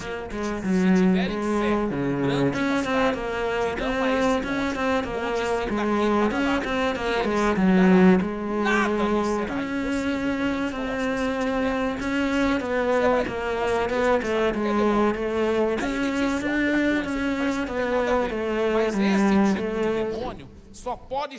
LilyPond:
\new Staff \with { instrumentName = "cello" } { \time 4/4 \tempo 4 = 95 ais8 gis8 fis4 gis4 cis4 | cis'8 c'8 ais4 c'4 cis'8 c'8 | ais4 gis4 cis'8 c'8 ais8 gis8 | fis4 gis2 cis'4~ |
cis'4 c'2 cis'4 | b4 ais4 b8 a8 gis4 | a4 cis'4 d'4 cis'4 | b4 a4 g4 a4 | }